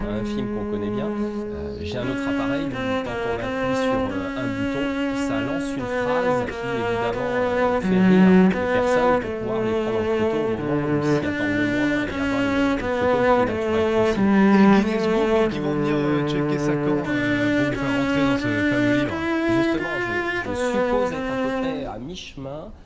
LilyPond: \new Staff \with { instrumentName = "cello" } { \time 4/4 \tempo 4 = 88 gis2. cis'4 | c'8 ais8 c'4 cis'2~ | cis'8 b4 ais4 b4 fis8~ | fis8 b4 a2 d8~ |
d8 d'4~ d'16 cis'4 b4 a16~ | a8. g4 a4 d4~ d16~ | d4 d'4 cis'4 d'4 | e'4 f'4 b4 c'4 | }